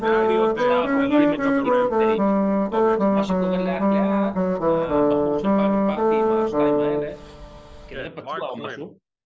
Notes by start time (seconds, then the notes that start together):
0.00 A3
0.56 B3
0.83 C#4
1.09 D4
1.36 C#4
1.63 B3
1.89 A3
2.16 G3
2.71 A3
2.98 G3
3.27 F#3
3.78 G3
4.34 F#3
4.58 E3
4.87 D3
5.42 G3
5.95 A3
6.51 D3